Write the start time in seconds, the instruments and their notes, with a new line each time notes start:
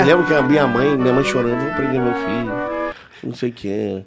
0.00 bassoon B3, clarinet D4, oboe F#4, flute B4
0.25 bassoon A3
0.47 bassoon G3, oboe G4
0.73 clarinet E4, flute C#5
0.97 bassoon F#3, clarinet F#4, oboe A4, flute D5
1.20 bassoon G3, oboe B4
1.44 bassoon A3, clarinet E4, oboe A4, flute E5
1.70 clarinet D4
1.94 bassoon A#3, clarinet C#4, oboe C#5, flute F#5
2.21 flute E5
2.42 bassoon B3, clarinet D4, oboe F#4
2.48 flute D5
2.66 clarinet E4, oboe G#4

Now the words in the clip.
Eu lembro que a minha mãe, minha mãe chorando, vou prender meu filho. Não sei o que.